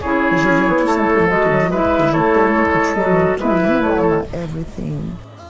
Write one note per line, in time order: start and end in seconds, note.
0.00 0.43 C#3
0.00 1.29 E4
0.00 0.85 G#4
0.00 1.27 C#5
0.43 0.64 C#4
0.68 0.85 B3
0.85 1.28 A3
0.85 1.70 A4
1.28 1.50 G#3
1.28 1.71 F#4
1.28 1.71 D#5
1.51 1.69 F#3
1.69 2.11 G#3
1.69 2.98 E4
1.69 2.12 B4
1.69 2.12 E5
2.12 2.54 A3
2.12 3.39 A4
2.12 2.94 C#5
2.54 2.97 G#3
2.94 3.38 F#3
2.94 3.39 F#4
2.94 3.36 D#5
3.38 3.59 G#3
3.38 4.24 E4
3.38 4.01 B4
3.38 3.82 E5
3.62 3.80 E3
3.80 4.23 A3
3.80 4.24 C#5
4.01 4.22 A4